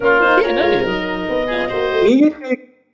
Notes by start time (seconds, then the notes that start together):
0.00 A#3 C#4 F4 A#4
0.20 D#4 C5
0.42 F4 A#4 C#5
0.61 G#3
0.84 F#3 D#4 D#5
1.28 B3
1.46 F4 G#4
1.68 A#3 F#4 C5
1.91 A3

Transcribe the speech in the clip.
Un 100, obvio. No, yo, ¿Qué?